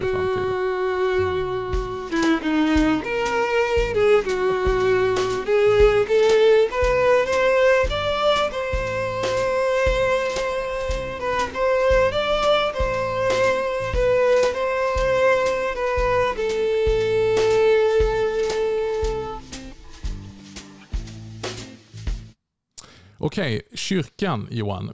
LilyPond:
\new Staff \with { instrumentName = "violin" } { \time 4/4 \tempo 4 = 99 fis'2.~ fis'8 e'8 | dis'4 ais'4. gis'8 fis'4~ | fis'4 gis'4 a'4 b'4 | c''4 d''4 c''2~ |
c''2~ c''8 b'8 c''4 | d''4 c''2 b'4 | c''2 b'4 a'4~ | a'1 | }